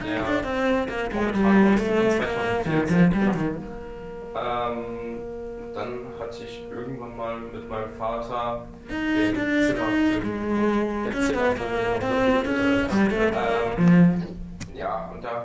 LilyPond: \new Staff \with { instrumentName = "cello" } { \time 4/4 \tempo 4 = 135 dis'8 d'8 c'4 ais8 gis8 g4 | a4 ais4 dis8 f8 g8 dis8 | ais1~ | ais1~ |
ais1 | dis'4 d'4 dis'4 gis4~ | gis4 cis'8 b8 ais4 c'4 | cis'4 g8 a8 ais4 f4 | }